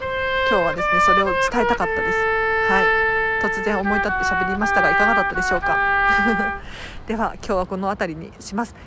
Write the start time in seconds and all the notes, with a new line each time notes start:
0.00 C5
0.77 D5
1.25 C5
1.51 A#4
1.81 A4
3.83 G4
4.06 F#4
4.60 G4
5.33 F#4
5.61 G4